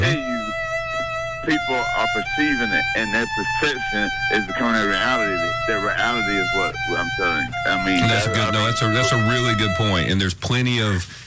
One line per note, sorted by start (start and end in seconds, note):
0.00 1.49 E5
1.49 2.24 F5
2.24 2.97 G5
2.97 3.72 A5
3.74 4.48 G5
4.48 5.97 E5
5.97 6.71 F5
6.73 7.48 G5
7.52 8.24 F5
8.24 10.09 E5